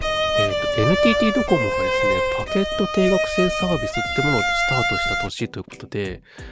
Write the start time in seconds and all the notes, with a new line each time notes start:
0.01 D#5
0.50 D5
1.47 C5
2.46 D#5
3.93 F5